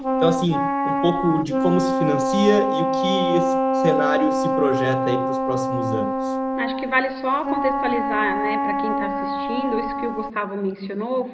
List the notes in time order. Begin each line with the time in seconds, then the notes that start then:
0.00 C4
0.46 C#4
1.45 C4
7.39 C#4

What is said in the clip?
Então, assim, um pouco de como se financia e o que esse cenário se projeta aí para os próximos anos. Acho que vale só contextualizar, né, para quem está assistindo, isso que o Gustavo mencionou